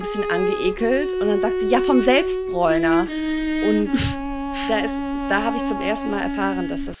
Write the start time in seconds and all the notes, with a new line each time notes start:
0.00 G#4
0.78 F#4
2.68 E4
3.08 D#4
3.85 C#4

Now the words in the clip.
bisschen angeekelt und dann sagt sie, ja, vom Selbstbräuner. Und da ist, da habe ich zum ersten Mal erfahren, dass das